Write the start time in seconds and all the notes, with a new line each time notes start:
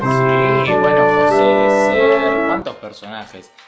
0.00 C3 E4 G4 C5
0.66 F#3 D4 A4 D5
1.29 G3 B4 E5
1.92 A3 C#4 A4
2.32 E4